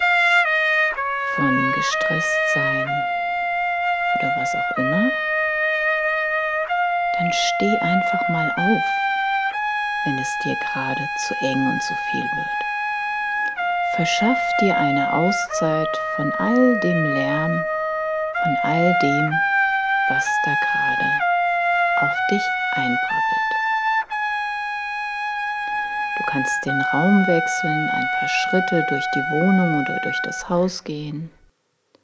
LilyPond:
\new Staff \with { instrumentName = "trumpet" } { \time 4/4 \tempo 4 = 63 f''8 dis''8 cis''4 dis''4 f''4~ | f''4 dis''2 f''4~ | f''4 g''4 gis''2~ | gis''2~ gis''16 f''4.~ f''16~ |
f''16 dis''2. f''8.~ | f''16 g''4 gis''4 f''4 fis''8.~ | fis''16 a''4 gis''2~ gis''8. | fis''1 | }